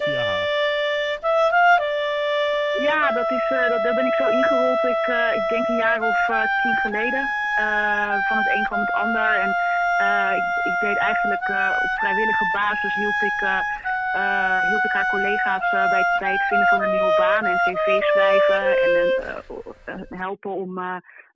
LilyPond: \new Staff \with { instrumentName = "clarinet" } { \time 4/4 \tempo 4 = 100 d''2 e''8 f''8 d''4~ | d''4 e''2.~ | e''2 f''8 g''4 gis''8~ | gis''4. g''4 f''4.~ |
f''2. fis''4 | a''4 gis''2 fis''4~ | fis''2 f''4 g''8 f''8 | dis''4 f''8 dis''8 d''4 c''4 | }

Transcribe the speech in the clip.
via haar. Ja, dat is, uh, dat, daar ben ik zo ingerold. Ik, uh, ik denk een jaar of tien geleden. van het een kwam het ander. En ik, ik deed eigenlijk op vrijwillige basis hielp ik uh, hielp ik haar collega's uh, bij, bij het vinden van een nieuwe baan en cv schrijven en uh, helpen om